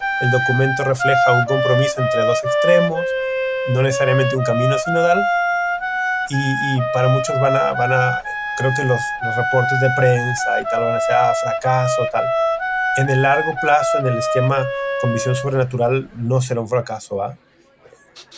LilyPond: \new Staff \with { instrumentName = "clarinet" } { \time 4/4 \tempo 4 = 124 g''2 f''4 d''4 | dis''4 d''4 c''2 | cis''4 dis''4 f''2 | fis''4 gis''4 dis''4 e''4 |
fis''4 gis''2 fis''4~ | fis''4 gis''8 fis''8 e''2 | dis''4 e''4 fis''4 gis''4 | fis''8 e''8 dis''4 cis''2 | }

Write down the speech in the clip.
el documento refleja un compromiso entre dos extremos, no necesariamente un camino sinodal, y, para muchos van a, van a creo que los, los, reportes de prensa y tal van a ser ah, fracaso, tal. En el largo plazo, en el esquema con visión sobrenatural, no será un fracaso, ¿va?